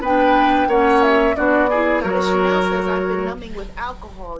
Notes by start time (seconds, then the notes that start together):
0.00 B3 D4 B4 G5
0.67 A#3 C#4 C#5 F#5
1.03 E5
1.35 B3 D4 F#4 D5
1.69 E4 G#4
2.02 F#3 F#4 A#4 C#5